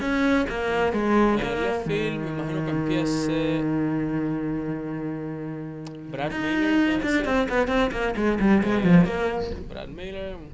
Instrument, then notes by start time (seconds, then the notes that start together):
cello
0.00 C#4
0.49 A#3
0.92 G#3
1.42 A#3
1.85 D#3
6.31 D#4
7.02 D4
7.24 C4
7.49 B3
7.67 C4
7.91 A#3
8.16 G#3
8.40 G3
8.63 G#3
8.83 F3
9.04 A#3